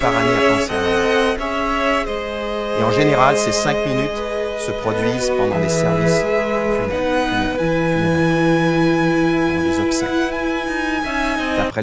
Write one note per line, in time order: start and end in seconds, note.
0.00 0.67 C#4
0.00 0.67 G#4
0.00 0.68 C#5
0.00 0.67 E5
0.67 1.36 C4
0.67 1.37 A4
0.67 1.37 D#5
0.67 1.37 F#5
1.38 2.07 C#4
1.38 4.82 G#4
1.38 2.05 C#5
1.38 2.06 E5
2.05 4.81 G#3
2.05 4.12 C5
2.05 5.51 D#5
4.15 11.03 B4
4.81 5.50 B3
4.81 5.17 A4
5.18 5.51 F#4
5.51 6.21 E3
5.51 6.89 G#4
5.51 6.89 E5
6.21 6.90 G#3
6.89 7.59 B3
6.89 7.58 D#4
6.89 7.58 F#5
7.58 9.66 E3
7.58 11.03 E4
7.58 9.99 G#5
9.66 10.67 E4
9.99 10.31 F#5
10.31 11.69 G#5
10.67 11.01 D#4
11.03 11.39 C#4
11.03 11.71 D#4
11.03 11.37 E5
11.37 11.71 C4
11.37 11.71 D#5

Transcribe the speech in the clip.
par année à penser à la mort. Et en général, ces cinq minutes se produisent pendant des services funèbres, funéraires, pendant des obsèques. D'après